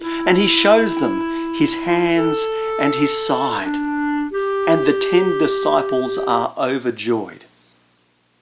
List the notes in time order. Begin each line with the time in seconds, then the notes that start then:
0.00 E4
2.14 A4
3.60 D4
4.30 G4